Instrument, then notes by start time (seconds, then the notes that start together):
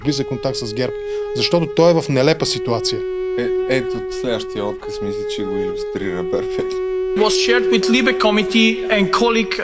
viola
0.01 G#4
2.38 F#4
4.80 G#4
5.99 F#4